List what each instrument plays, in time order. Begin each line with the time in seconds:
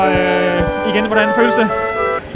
0.00 trombone D4, tuba D4, horn A4, trumpet F#5
0.26 tuba C#4
0.55 tuba B3, horn B4, trumpet G5
1.10 tuba A3, trombone A4, horn C#5, trumpet A5
1.38 tuba G3, horn D5
1.65 tuba A3, horn C#5, trumpet E5
1.95 trombone G4, horn B4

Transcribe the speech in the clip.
Øh, igen, hvordan føles det?